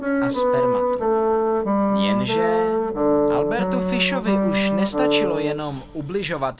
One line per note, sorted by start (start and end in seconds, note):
0.00 0.33 C#4
0.33 0.98 B3
0.99 1.64 A3
1.64 2.26 G3
2.26 2.91 A3
2.94 3.57 D3
3.57 4.22 F#3
4.25 4.90 G3
4.91 5.56 D3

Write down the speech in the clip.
a spermatu. Jenže Albertu Fishovi už nestačilo jenom ubližovat